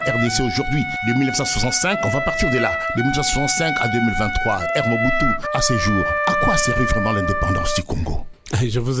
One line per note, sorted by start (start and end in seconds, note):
0.00 0.26 E5
0.26 1.88 F#5
1.90 2.97 E5
2.97 4.59 F#5
4.59 5.40 E5
5.42 7.86 D5